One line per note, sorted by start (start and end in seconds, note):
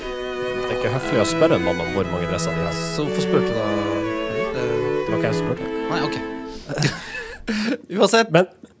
0.00 1.02 B3
0.00 1.01 F#4
0.00 3.00 B4
0.00 1.01 D#5
1.01 1.27 G#3
1.01 1.77 E4
1.01 1.50 E5
1.28 1.52 E3
1.50 1.77 B3
1.50 2.00 F#5
1.78 2.03 B2
1.78 2.02 D#4
2.02 3.05 E3
2.02 3.02 G#4
2.02 3.04 E5
3.00 3.52 F#3
3.00 3.53 F#4
3.00 3.51 A4
3.00 4.03 D5
3.52 4.02 G#3
3.52 4.28 E4
3.52 4.29 B4
4.02 4.52 A3
4.02 4.53 C#5
4.32 4.43 F#4
4.32 5.06 A4
4.43 4.56 G4
4.54 5.05 D3
4.54 5.07 F#4
4.54 5.55 B4
5.06 5.57 E3
5.06 5.29 E4
5.06 5.56 G#4
5.29 5.54 D4
5.55 6.59 A3
5.55 6.56 C4
5.55 6.61 E4
5.55 6.56 A4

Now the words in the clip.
Det er ikke høflig å spørre en mann om hvor mange dresser de har. Så hvorfor spurte du da, Marit? Det... Det var ikke jeg som spurte. Nei, ok. Uansett, Men